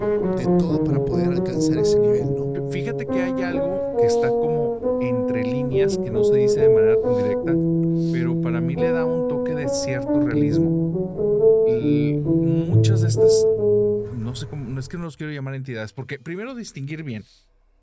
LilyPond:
\new Staff \with { instrumentName = "tuba" } { \time 4/4 \tempo 4 = 137 gis8 fis8 f8 dis8 cis8 f8 fis8 dis8 | gis4 cis2 c'4 | cis'4 ais2 b4~ | b4 g8 fis8 gis4 a4 |
b4 e2. | b2 cis'4 d'8 d8 | e4 fis8 gis8 a4 d4 | e4 a,4 a4 gis4 | }